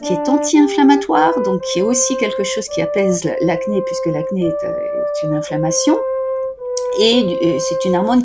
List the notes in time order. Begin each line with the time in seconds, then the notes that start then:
0.01 D4
0.53 G4
1.09 B4
1.59 C5
2.67 D5
3.22 C5
4.40 D5
5.48 C5
6.57 B4
7.09 C5